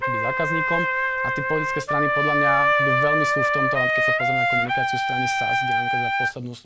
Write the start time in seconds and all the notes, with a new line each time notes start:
0.01 C5
1.87 D5
3.74 D#5
4.19 F5
4.68 G5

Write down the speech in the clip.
akoby, zákazníkom. A tie politické strany podľa mňa akoby, veľmi sú v tomto, keď sa pozrieme na komunikáciu strany SAS, kde napríklad za poslednú,